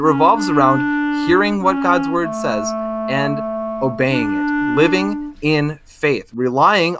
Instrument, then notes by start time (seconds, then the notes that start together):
clarinet
0.00 C#4
0.32 D4
1.58 C#4
2.20 A3
4.08 D4